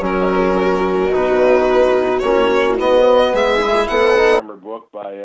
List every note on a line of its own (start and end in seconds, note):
0.00 1.10 F#3
0.00 1.11 C#4
0.00 3.32 F#4
0.00 1.13 A#4
1.12 2.22 B2
1.12 2.22 D#4
1.12 2.18 B4
2.18 2.78 A#3
2.18 2.78 C#4
2.18 2.74 C#5
2.78 3.33 B3
2.78 3.60 B3
2.78 3.35 D#5
3.32 3.88 G#3
3.32 3.87 G#4
3.32 3.87 E5
3.60 4.15 E4
3.87 4.40 B3
3.87 4.40 A4
3.87 4.40 F#5
4.16 4.40 D#4